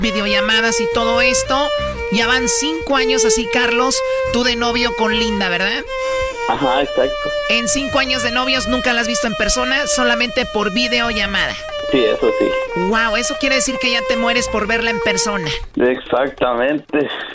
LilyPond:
\new Staff \with { instrumentName = "violin" } { \time 4/4 \tempo 4 = 123 cis''8 c''8 ais'4 c''4 d''4 | ais'2 a'4 ais'4 | c''4 ais'2. | c''4 ais'8 c''8 d''2 |
dis''8 d''8 dis''4. d''8 dis''4 | d''4 dis''2. | d''4 c''4 ais'8 dis''4 d''8 | c''2 ais'2 | }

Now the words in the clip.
videollamadas y todo esto. Ya van cinco años así, Carlos, tú de novio con Linda, ¿verdad? Ajá, exacto. En cinco años de novios nunca la has visto en persona, solamente por videollamada. Sí, eso sí. Wow, eso quiere decir que ya te mueres por verla en persona. Exactamente.